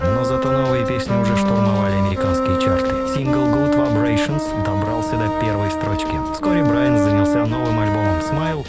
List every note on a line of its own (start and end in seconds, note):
0.00 1.06 C4
1.07 2.14 G3
2.14 3.21 C4
3.23 4.29 D4
4.29 6.40 D#4
6.40 7.48 D4
7.48 8.55 D#4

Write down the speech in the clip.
но зато новые песни уже штурмовали американские чарты. Сингл Good Vibrations добрался до первой строчки. Вскоре Брайан занялся новым альбомом Smile,